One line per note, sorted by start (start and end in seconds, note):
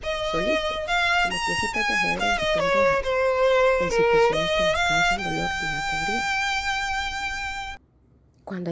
0.03 0.87 D#5
0.87 1.30 F5
1.30 1.73 A#5
1.73 2.16 G#5
2.19 2.37 F5
2.37 2.59 D#5
2.59 3.02 C#5
3.03 3.90 C5
3.90 4.32 A#4
4.32 4.75 D#5
4.75 5.17 F5
5.17 7.76 G5